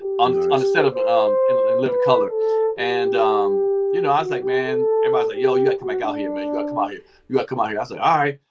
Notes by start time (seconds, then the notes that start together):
0.00 G4
0.91 C5
1.84 B4
2.29 A4
2.77 G4
4.18 F#4
4.41 G4
4.64 A4
5.33 G4
5.81 F#4
6.02 D4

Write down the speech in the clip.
on, nice. on the set of um in, in Living Color. And um, you know, I was like, man, everybody's like, yo, you gotta come back out here, man. You gotta come out here. You gotta come out here. I was like, all right.